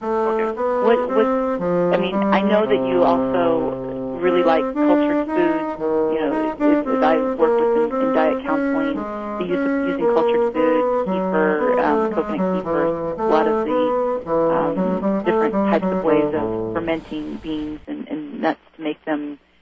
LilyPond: \new Staff \with { instrumentName = "bassoon" } { \time 4/4 \tempo 4 = 114 a4 b4 c'4 f4 | g4 c2. | c'4 d'4 dis'4 dis4 | dis'8 d'8 c'4 ais4 c'4 |
cis'4 gis4 cis'4 ais4 | b4 fis4 b8 a8 gis8 fis8 | e4 a4 b4 e4 | fis8 g8 a8 g8 fis8 d8 a,4 | }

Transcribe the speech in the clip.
okay what what's I mean, I know that you also really like cultured foods. You know, as, as I work with in, in diet counseling, the use of using cultured foods, kefir, um, coconut kefir, a lot of the um, different types of ways of fermenting beans and, and nuts to make them